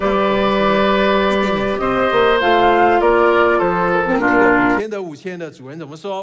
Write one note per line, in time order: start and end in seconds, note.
0.00 1.78 G3
0.00 2.38 G4
0.00 1.80 B4
0.00 1.78 D5
1.78 2.09 C4
1.78 3.00 C5
1.78 2.38 D#5
2.11 2.41 A#3
2.40 3.00 A3
2.40 4.05 F4
2.40 3.00 F5
3.00 3.60 A#3
3.00 3.58 A#4
3.00 3.60 D5
3.58 4.19 F3
3.58 4.18 A4
3.58 3.90 C5
3.92 4.80 A#4
4.05 4.19 C4
4.19 4.79 A#2
4.19 4.79 D4
4.19 4.80 F4